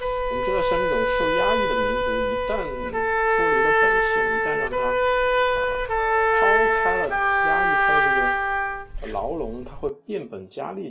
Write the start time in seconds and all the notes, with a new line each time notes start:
0.00 B4
2.92 A4
4.71 B4
5.88 A4
7.10 G4